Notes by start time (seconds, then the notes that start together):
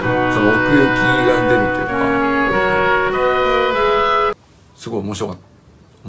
0.00 B2 D#4 F#4 B4
1.29 B3
1.86 A#3 C#4 C#5
2.20 G#4
2.50 F#3 F#4 A#4
3.12 B3 B4 D#5
3.43 A#3
3.72 G#3 G#4 E5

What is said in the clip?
その奥行きが出るというかあのすごい面白かった。